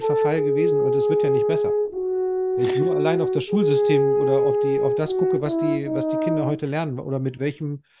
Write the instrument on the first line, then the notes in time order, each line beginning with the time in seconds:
horn
0.00 A4
0.34 G#4
1.92 F#4
3.47 G#4
5.04 F#4
5.44 E4
5.83 D#4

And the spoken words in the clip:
Verfall gewesen und es wird ja nicht besser. Wenn ich nur allein auf das Schulsystem oder auf die, auf das gucke, was die, was die Kinder heute lernen oder mit welchem,